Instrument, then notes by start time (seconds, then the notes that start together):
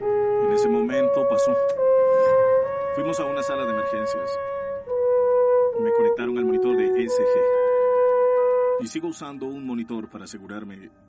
horn
0.00 G#4
0.89 C#5
1.76 C5
2.63 C#5
4.86 B4
5.72 A#4
6.19 F#4
7.06 B4